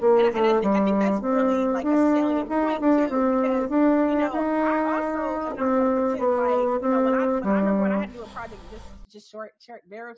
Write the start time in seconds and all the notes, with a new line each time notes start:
0.00 A#3
0.32 A3
0.62 G3
1.21 C4
1.82 D4
2.49 D#4
2.80 D4
3.09 C4
3.69 D4
4.31 D#4
5.57 C4
6.18 B3
6.81 C4
7.43 G3